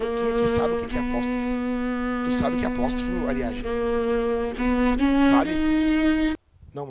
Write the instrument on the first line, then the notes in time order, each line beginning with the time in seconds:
viola
0.00 A#3
0.91 B3
3.64 A#3
4.58 B3
4.98 C#4
5.44 D#4